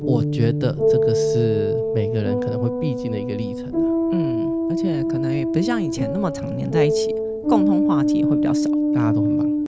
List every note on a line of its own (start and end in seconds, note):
0.00 0.74 D3
0.78 2.24 A3
2.24 3.72 B3
3.73 5.95 E4
5.97 6.71 C#4
6.71 7.43 A3
7.43 9.65 D4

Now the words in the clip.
我觉得这个是每个人可能会必经的一个历程啊。嗯，而且可能也不像以前那么常黏在一起，共同话题也会比较少，大家都很忙。